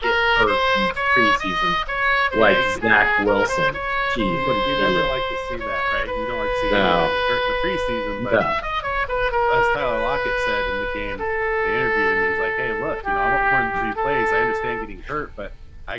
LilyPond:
\new Staff \with { instrumentName = "oboe" } { \time 4/4 \tempo 4 = 129 ais'4 c''4 cis''4 dis''4 | cis''4 c''4 gis'4 ais'8 c''8 | cis''4 c''2. | cis''4 b'2.~ |
b'2 e''8 dis''8 cis''8 b'8 | ais'4 b'2. | a'1 | g'2 a'2 | }